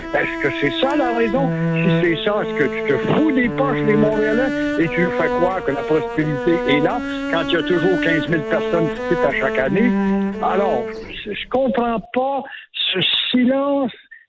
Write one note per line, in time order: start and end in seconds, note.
0.00 1.36 E4
1.36 2.05 E3
2.06 3.44 A3
3.45 4.12 D3
4.12 4.81 D4
4.84 5.51 B3
5.51 6.20 A#3
6.22 6.90 B3
6.90 7.59 C#4
7.59 8.28 D4
8.28 8.96 A3
8.96 9.31 B3
9.31 9.65 A3
9.66 10.32 G3
10.32 11.01 A3